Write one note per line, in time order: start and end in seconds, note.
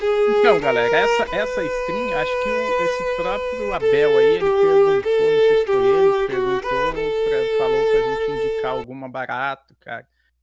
0.00 0.61 G#4
0.61 1.25 A#4
1.26 3.79 B4
3.80 4.40 A4
4.40 5.03 G4
5.04 5.66 A4
5.66 6.29 G4
6.32 6.62 F#4
6.62 6.94 B4
6.95 8.84 A4